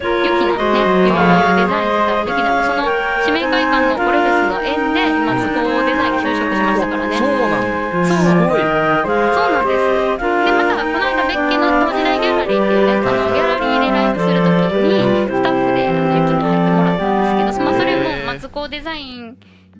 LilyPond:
<<
  \new Staff \with { instrumentName = "clarinet" } { \time 4/4 \tempo 4 = 106 cis''4 dis''4 f''4 dis''4 | f''4 g''4 gis''4 f''4 | g''2 gis''8. g''16 ais''4 | gis''2. g''4 |
f''4 dis''4 f''4 g''4~ | g''8 f''8 dis''4 d''4 e''4 | f''8 e''8 d''2 c''4~ | c''4 d''2 c''4 | }
  \new Staff \with { instrumentName = "flute" } { \time 4/4 ais'4 c''4 cis''4 c''4 | cis''2 c''4 ais'4~ | ais'2 c''4 cis''4 | c''2~ c''8 d''8 dis''4 |
c''2 ais'4. c''8 | d''4 g'8 a'8 b'4 c''4~ | c''2 b'4 g'4~ | g'4 a'4 g'2 | }
  \new Staff \with { instrumentName = "clarinet" } { \time 4/4 f'4 fis'4 gis'2~ | gis'4 ais'4 dis'4 f'4 | dis'1~ | dis'2 f'4 ais'4 |
gis'4 g'4 f'4 dis'4 | d'4 dis'8 f'8 g'2 | c'4 a'4 g'8 f'8 e'4 | c'2 b4 e'4 | }
  \new Staff \with { instrumentName = "cello" } { \time 4/4 ais4 gis8 fis8 f8 fis8 gis4 | cis'4 ais4 c'4 d'4 | dis'4. d'8 c'8 ais8 gis8 g8 | gis2 f4 dis4 |
gis8 ais8 c'4 d'4 dis'4 | b4 c'4 g4 c'8 b8 | a8 g8 f4 g4 c4 | e4 f4 g4 c4 | }
>>